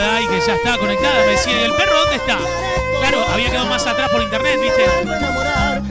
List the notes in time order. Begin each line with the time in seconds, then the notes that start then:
0.00 A#4
0.73 C5
1.44 D5
2.16 C5
3.63 D5
4.31 C5
5.06 F5